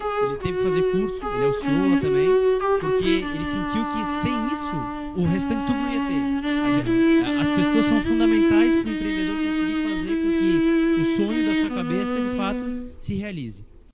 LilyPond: \new Staff \with { instrumentName = "viola" } { \time 4/4 \tempo 4 = 149 gis'4 fis'2 gis'4 | cis'4 fis'4. g'8 fis'8 e'8 | d'1~ | d'4 cis'2. |
d'4 e'4 d'2 | e'2 dis'2~ | dis'4 e'2. | dis'4 b2. | }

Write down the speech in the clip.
ele teve que fazer curso, ele é o CEO lá também, porque ele sentiu que sem isso, o restante tudo não ia ter. Não. As pessoas são fundamentais para o empreendedor conseguir fazer com que o sonho da sua cabeça, de fato, se realize.